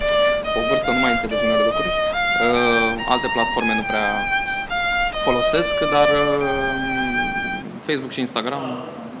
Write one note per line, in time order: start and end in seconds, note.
0.00 0.42 D5
0.44 0.83 D#5
0.83 1.26 F5
1.30 1.71 D5
1.71 2.12 D#5
2.12 2.54 F5
2.54 2.97 G5
2.98 3.60 A#5
3.60 3.81 G#5
3.81 4.66 G5
4.69 5.12 F5
5.12 5.53 D#5
5.53 6.38 D5
6.40 7.62 G5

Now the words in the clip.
Pe o vârstă nu mai înțelegi unele lucruri. Alte platforme nu prea folosesc, dar Facebook și Instagram